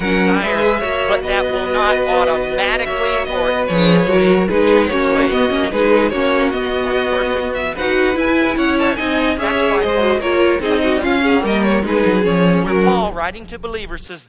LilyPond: <<
  \new Staff \with { instrumentName = "violin" } { \time 4/4 \tempo 4 = 147 fis''4 e''2 dis''4~ | dis''2. e''4 | dis''4 cis''2 b'4 | cis''4 dis''4 b'4 cis''4 |
dis''2~ dis''8 e''8 fis''4 | gis''4 fis''8 a''8 gis''4 e''4 | dis''4 cis''4 dis''4 f''4 | dis''8 cis''8 b'4 cis''4 ais'4 | }
  \new Staff \with { instrumentName = "violin" } { \time 4/4 ais'4 b'4 cis''4 b'4~ | b'2. cis''4 | b'2 ais'4 gis'4 | fis'2 gis'4 fis'4~ |
fis'2. b'4~ | b'4 cis''4 dis''4 cis''4 | c''4 ais'4 gis'8 fis'8 f'8 gis'8 | ais'4 gis'2 fis'4 | }
  \new Staff \with { instrumentName = "viola" } { \time 4/4 cis'4 gis'4 fis'2~ | fis'1~ | fis'4 gis'4 fis'4 dis'4 | cis'4 b8 cis'8 dis'4 cis'4 |
b2. fis'4 | e'2 dis'4 gis'4~ | gis'8 fis'8 f'4 dis'4 cis'4 | ais4 dis'4 cis'2 | }
  \new Staff \with { instrumentName = "cello" } { \time 4/4 fis4 gis4 ais4 b4~ | b2. ais4 | b4 f4 fis4 gis4 | ais4 b8 ais8 gis4 ais4 |
b2. dis'4 | e'4 cis'4 c'4 cis'4 | gis4 ais4 c'4 cis'4 | g4 gis8 fis8 f4 fis4 | }
>>